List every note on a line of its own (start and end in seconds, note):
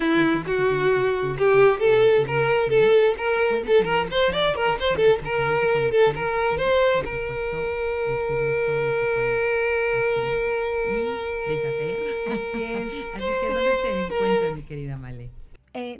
0.00 0.43 E4
0.46 1.37 F#4
1.38 1.79 G4
1.79 2.25 A4
2.27 2.69 A#4
2.69 3.15 A4
3.17 3.63 A#4
3.66 3.84 A4
3.84 4.07 A#4
4.10 4.33 C5
4.33 4.55 D5
4.55 4.78 A#4
4.79 4.96 C5
4.96 5.19 A4
5.25 5.91 A#4
5.91 6.14 A4
6.15 6.57 A#4
6.57 7.03 C5
7.05 13.18 A#4
13.18 14.09 C5
14.09 14.55 A#4